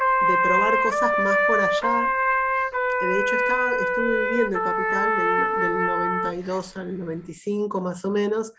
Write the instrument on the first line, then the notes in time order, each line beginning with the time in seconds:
trumpet
0.00 C5
0.90 D5
1.82 C5
2.72 B4
4.53 A4